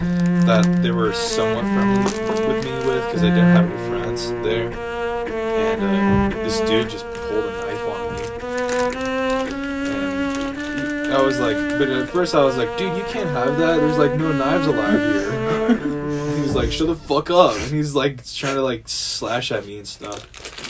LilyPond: \new Staff \with { instrumentName = "cello" } { \time 4/4 \tempo 4 = 114 f2 ais8 a8 g4 | a4 ais4 f4 ais,4~ | ais,4 ais4 a4 g4 | a4 ais2. |
b4 c'4 cis'2 | d'2. ais4~ | ais4 b2 cis'4 | d'4 a4 d2 | }